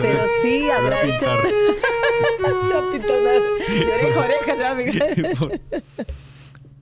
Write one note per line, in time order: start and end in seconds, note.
0.00 0.59 A#4
0.61 0.90 B4
0.91 1.06 C#5
1.06 1.21 D#5
1.22 1.48 C#5
1.48 1.78 G#4
1.81 2.38 A#4
2.38 2.98 F#4
3.01 3.61 G#4
3.61 4.80 A#4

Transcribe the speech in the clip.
Pero sí agradecer. pintar. Se ha pintado una- de oreja a oreja, a.